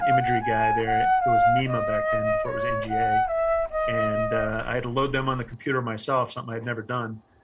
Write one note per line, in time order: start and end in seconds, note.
0.00 0.19 F5
0.19 0.40 F#5
0.40 0.81 G#5
0.85 1.20 F#5
1.20 1.61 F5
1.66 2.44 D#5
2.44 2.85 C#5
2.87 3.27 F#5
3.27 3.68 E5
3.70 4.52 D#5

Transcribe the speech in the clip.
imagery guy there. It was NIMA back then before it was NGA. And uh, I had to load them on the computer myself, something I'd never done.